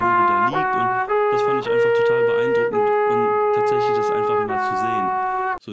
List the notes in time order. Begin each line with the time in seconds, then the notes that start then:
0.00 F4
0.54 F#4
1.08 G#4
1.65 A#4
2.71 G#4
4.48 F#4